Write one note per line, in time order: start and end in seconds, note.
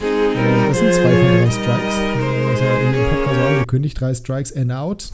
0.00 0.35 G#3
0.00 0.74 C4
0.00 0.73 D#4
0.00 0.36 G#4
0.35 0.71 G3
0.35 0.72 A#4
0.72 1.46 F3
0.72 1.46 F4
0.72 1.46 G#4
0.72 1.08 C5
1.08 1.44 C#5
1.44 2.19 G3
1.44 2.92 D#4
1.44 2.55 A#4
1.44 2.17 D#5
2.20 2.93 G#3
2.20 2.93 C5
2.55 3.28 G#4
2.93 3.64 A#3
2.93 3.64 C#4
2.93 3.64 C#5
3.29 3.64 G4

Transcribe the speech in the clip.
Äh, das sind zwei von drei Strikes. Ne? Wir haben es ja hier im Podcast auch angekündigt: drei Strikes and out.